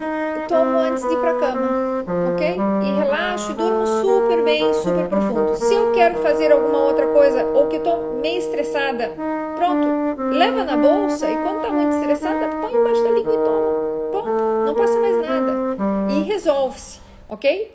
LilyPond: \new Staff \with { instrumentName = "bassoon" } { \time 4/4 \tempo 4 = 118 dis'4 c'4 b4 c'4 | f4 g4 gis4 a4 | ais4 dis8 f8 g8 dis8 ais4 | dis1~ |
dis2 dis'4 d'4 | c'4 d'4 dis'4 d'4 | dis'4 ais4 dis2 | a4 ais4 c'4 g4 | }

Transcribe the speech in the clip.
tomo antes de ir para cama, ok? E relaxo e durmo super bem, super profundo. Se eu quero fazer alguma outra coisa ou que eu tô meio estressada Pronto, leva na bolsa e quando tá muito estressada, põe embaixo da língua e toma. Ponto, não passa mais nada. E resolve-se, ok?